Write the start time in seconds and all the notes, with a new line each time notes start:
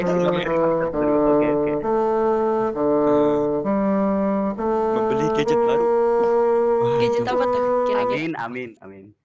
0.00 F3
0.44 E3
0.92 D3
1.81 A3
2.74 D3
3.63 G3
4.57 A3
5.44 A#3
7.28 B3